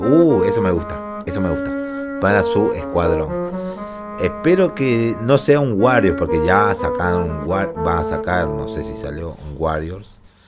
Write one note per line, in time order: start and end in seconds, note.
0.00 0.25 C4
0.27 0.74 A#3
0.74 1.24 G#3
1.24 2.25 C#4
2.28 2.75 A#3
2.75 3.00 C#3
3.01 3.26 D#3
3.26 3.51 F3
3.51 3.75 F#3
3.75 5.75 G#3
5.76 6.26 C#4
6.26 6.76 A#3
6.76 7.01 B3
7.01 7.26 A3
7.26 7.47 G#3
7.47 7.72 E3
7.74 8.24 A3
8.24 9.24 A2